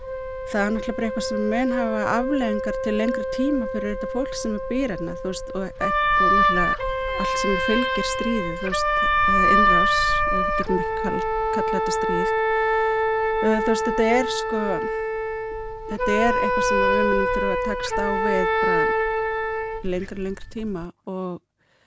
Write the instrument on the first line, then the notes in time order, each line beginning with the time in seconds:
oboe
0.00 C5
5.79 D5
6.78 C5
8.70 D5
10.66 A4
15.98 B4
17.90 A4